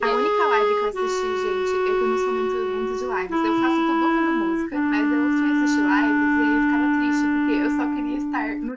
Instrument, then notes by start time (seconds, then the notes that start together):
clarinet
0.00 G#4
0.92 F#4
3.28 E4
4.69 D4